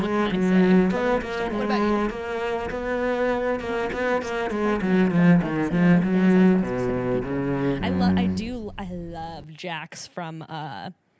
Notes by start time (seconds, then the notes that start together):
0.00 G#3
0.31 F#3
0.91 B3
1.21 A#3
1.51 G#3
2.09 A#3
2.70 B3
3.59 A#3
3.92 B3
4.22 A#3
4.50 G#3
4.81 F#3
5.11 F3
5.41 D#3
5.71 F3
6.03 F#3
6.62 B2
7.23 C#3
7.79 F#2